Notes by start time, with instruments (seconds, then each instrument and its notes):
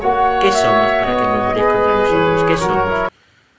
0.00 tuba A#3, trombone F#4, oboe C#5, flute F#5
0.54 flute E5
1.04 tuba B3, flute D#5
1.55 trombone G#4, oboe B4
2.08 tuba E3, flute C#5
2.60 tuba F#3, trombone F#4, oboe A#4
2.87 trombone E4